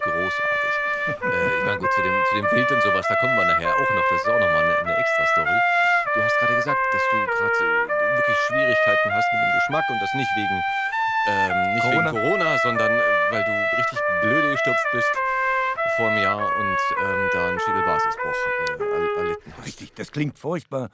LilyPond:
\new Staff \with { instrumentName = "trumpet" } { \time 4/4 \tempo 4 = 99 d''2 b'4 c''4 | d''4 e''4 c''4 d''4 | e''4 f''4 d''4 c''4 | ais'4 d''4 dis''4 f''4 |
g''2 a''4 f''4 | e''4 d''4 e''4 d''4 | e''8 d''8 c''4 e''4 cis''4 | b'4 a'4 b'4 gis'4 | }